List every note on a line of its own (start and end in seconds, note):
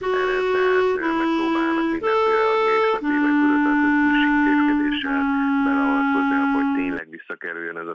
0.00 1.00 F#4
1.00 2.00 E4
2.00 3.00 A4
3.00 5.00 D4
5.01 6.99 C#4